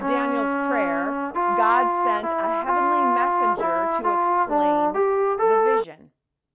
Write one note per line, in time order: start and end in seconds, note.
0.00 1.34 C#4
1.34 2.22 F4
2.22 2.67 E4
2.67 3.57 F4
3.59 4.03 E4
4.03 4.48 F4
4.48 4.94 D4
4.94 5.38 G4
5.38 5.83 A4